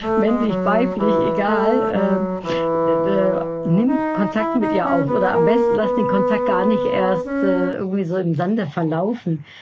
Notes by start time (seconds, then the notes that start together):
0.01 A3
0.25 G#3
0.48 F#3
0.97 E3
1.45 A3
1.93 F#3
2.42 E3
3.86 D#4
4.38 E4
4.60 D#4
4.83 C#4
5.06 B3
5.32 A#3
5.80 B3
7.24 C#4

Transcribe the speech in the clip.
männlich, weiblich, egal, äh, nimm Kontakt mit ihr auf oder am besten lass den Kontakt gar nicht erst äh, irgendwie so im Sande verlaufen.